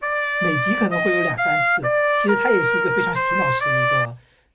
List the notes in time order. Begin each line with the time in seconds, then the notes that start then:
0.01 D5
0.90 D#5
1.37 F5
1.83 D5
2.28 A#4
3.15 C5
3.60 D5